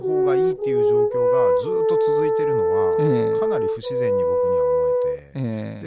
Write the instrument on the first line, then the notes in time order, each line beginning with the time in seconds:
horn
0.00 F#4
0.58 G#4
1.10 B4
1.62 A4
3.83 B4